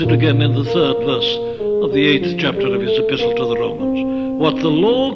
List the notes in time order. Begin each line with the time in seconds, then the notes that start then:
0.03 A#2
0.65 A#3
1.58 G#3
1.90 G3
2.20 F3
2.55 G3
2.84 A3
3.18 A#3
3.78 C4